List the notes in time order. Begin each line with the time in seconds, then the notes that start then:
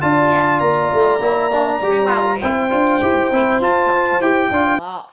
0.00 D4 F4 D5 A5
0.59 A#3 A#5
0.93 A3
1.19 A#3 E4
1.51 D4
1.81 G3 G4
2.07 F4
2.39 C4 E4 C5 G5
2.70 D4 F4
3.01 E4 G4
3.31 C4 E4
3.60 F4 A5
4.20 E4 G4 G5
4.49 D4 F4 D5